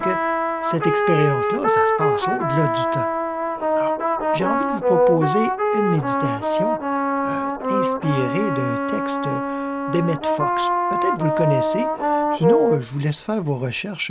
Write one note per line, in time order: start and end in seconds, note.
0.00 0.79 E4
0.81 1.61 G#4
1.63 1.99 A4
1.99 2.19 G#4
2.21 2.40 F#4
2.40 3.59 E4
3.59 3.99 D#4
3.99 4.19 E4
4.20 4.40 D#4
4.42 4.81 C#4
4.81 5.21 B3
5.21 5.58 F#4
5.58 5.98 G#4
6.01 6.40 C#4
6.40 6.79 D#4
6.79 7.59 C#4
7.60 8.00 C4
8.01 10.21 C#4
10.21 10.39 D#4
10.39 11.18 F4
11.18 11.98 D#4
12.00 12.40 D4
12.40 12.80 A#3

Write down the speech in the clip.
que cette expérience-là, ça se passe au-delà du temps. J'ai envie de vous proposer une méditation euh, inspirée d'un texte d'Emmett Fox. Peut-être vous le connaissez. Sinon, euh, je vous laisse faire vos recherches